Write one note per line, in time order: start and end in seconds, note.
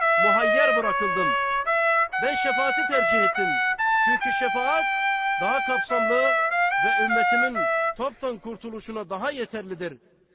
0.00 0.40 E5
0.40 0.82 D#5
0.82 1.65 C#5
1.65 2.07 E5
2.11 2.91 F#5
2.91 3.33 E5
3.34 3.76 F#5
3.78 4.20 A5
4.20 5.88 G5
5.88 6.51 E5
6.51 6.70 F5
6.70 7.09 G5
7.09 7.51 F5
7.54 7.96 E5